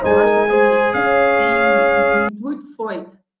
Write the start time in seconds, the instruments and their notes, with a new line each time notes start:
0.00 tuba G#3, trombone D#4, horn C5, trumpet G#5
0.23 horn A#4
0.48 trombone G#4, horn C5
0.93 tuba C#4, horn C#5, trumpet F5